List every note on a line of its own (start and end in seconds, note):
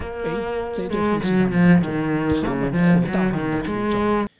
0.00 0.90 A#3
0.90 1.20 G#3
1.23 1.52 F#3
1.52 1.81 F3
1.81 2.43 D#3
2.46 2.72 C#3
2.72 3.03 F3
3.07 3.34 F#3
3.34 3.64 D#3
3.66 4.27 G#3